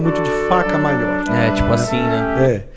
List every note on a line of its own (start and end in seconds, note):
0.00 0.63 D3
0.00 0.63 F#4
0.00 1.25 A4
0.00 1.24 D5
0.63 1.25 F#3
0.63 1.87 D4
1.25 1.87 G3
1.25 1.86 B4
1.25 2.48 E5
1.86 2.48 A3
1.86 2.48 C#4
1.86 2.17 A4
2.19 2.48 G4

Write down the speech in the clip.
muito de faca maior. É, tipo assim, né? É.